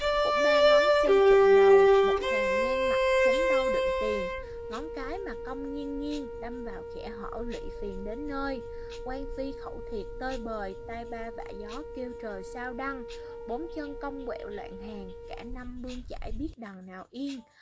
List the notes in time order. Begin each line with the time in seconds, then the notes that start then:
0.00 D5
1.07 G4
2.21 C5
4.42 A#4